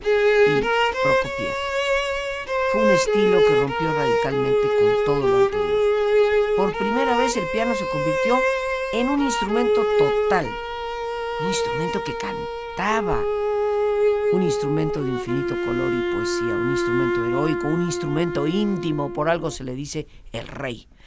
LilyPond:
\new Staff \with { instrumentName = "violin" } { \time 4/4 \tempo 4 = 98 gis'4 ais'8 c''8 cis''2 | c''4 gis'4 ais'4 gis'4~ | gis'8 g'8 gis'2 ais'4 | c''2. ais'8 gis'8~ |
gis'4 ais'2.~ | ais'4 gis'2.~ | gis'8 fis'8 f'2.~ | f'1 | }